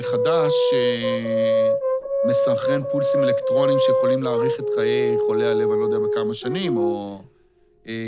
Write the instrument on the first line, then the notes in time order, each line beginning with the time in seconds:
horn
0.00 B4
1.01 C5
1.22 C#5
1.80 C5
2.02 C#5
2.60 C5
2.81 C#5
3.41 C5
4.21 A#4
4.58 G#4
6.42 F#4
6.62 F4